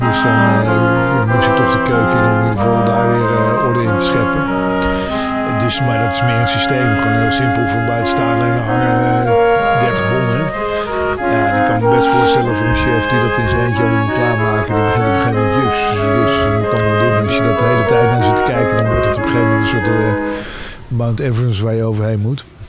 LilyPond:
<<
  \new Staff \with { instrumentName = "flute" } { \time 4/4 \tempo 4 = 94 gis'4. ais'8 c''4 gis'4 | ais'4 c''4 cis''4 dis''4~ | dis''4 f''2.~ | f''4. fis''4 f''4 dis''8~ |
dis''4. f''4 g''4 gis''8~ | gis''2. fis''4 | gis''8 fis''8 e''4 dis''4 e''4 | fis''4 dis''4 cis''4 b'4 | }
  \new Staff \with { instrumentName = "oboe" } { \time 4/4 dis'4 f'4 g'4 f'4 | dis'2 f'4 ais'4 | gis'1~ | gis'2~ gis'8 cis''4.~ |
cis''8 c''8 ais'8 gis'4 ais'4 c''8~ | c''4. cis''4. c''8 cis''8 | dis''4 cis''4 c''4 cis''4~ | cis''8 ais'8 gis'8 c''8 gis'2 | }
  \new Staff \with { instrumentName = "clarinet" } { \time 4/4 c'4 cis'4 c'2 | ais4 gis4 cis'2 | c'4 cis'2.~ | cis'8 f'4 dis'4 ais'4.~ |
ais'8 gis'8 fis'8 f'8 dis'8 cis'4 dis'8~ | dis'8 gis'8 fis'8 e'8 fis'8 gis'8 a'4 | gis'1 | ais'8 fis'8 gis'8 fis'8 e'4 dis'4 | }
  \new Staff \with { instrumentName = "bassoon" } { \time 4/4 gis8 g8 f4 e4 f4 | g4 gis4 f4 fis4 | gis4 cis2.~ | cis8 cis'4 c'4 ais8 gis8 fis8~ |
fis8 gis4 cis'8 c'8 ais4 gis8~ | gis4. cis'8 dis'8 e'8 dis'8 cis'8 | c'8 gis8 cis'4 gis4 cis'8 b8 | ais8 dis'8 c'8 gis8 cis'4 gis4 | }
>>